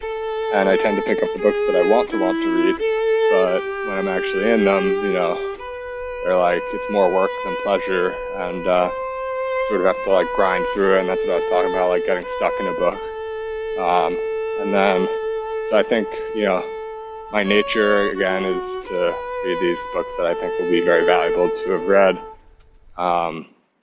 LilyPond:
\new Staff \with { instrumentName = "violin" } { \time 4/4 \tempo 4 = 86 a'2 gis'4 e'4 | a'4 g'2. | b'1~ | b'8 c''2 b'4 a'8~ |
a'4. b'4 a'4.~ | a'1~ | a'4 cis''4 fis'4 b'4~ | b'4 a'2. | }